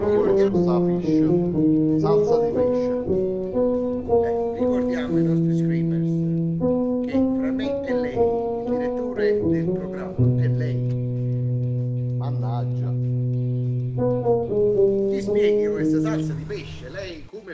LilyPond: \new Staff \with { instrumentName = "tuba" } { \time 4/4 \tempo 4 = 118 gis8 g8 f4 dis8 f8 dis4 | gis8 ais8 b4 fis4 b4 | ais4 b4 e2~ | e4 b4 c'4 cis'8 b8 |
ais4 b4 gis8 e8 fis4 | b,1~ | b,2.~ b,8 b8 | ais8 gis8 g4 gis4 dis4 | }